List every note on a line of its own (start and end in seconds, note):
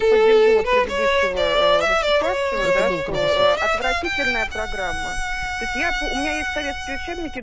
0.00 0.64 A4
0.64 0.86 B4
0.89 1.33 C#5
1.37 1.80 D5
1.80 2.02 E5
2.02 2.21 D5
2.21 3.11 C#5
3.13 3.57 D5
3.57 3.79 E5
3.81 4.03 F5
4.03 4.48 G5
4.51 7.38 F#5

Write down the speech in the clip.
поддержу вот предыдущего э, выступавшего, Это да, был что э, отвратительная программа. То есть я, у меня есть советские учебники